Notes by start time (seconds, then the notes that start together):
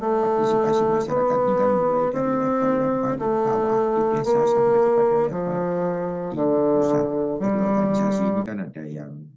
0.00 A3
1.08 B3
2.12 C4
3.19 A3
4.24 A#3
5.31 F3
6.34 D3
7.39 G3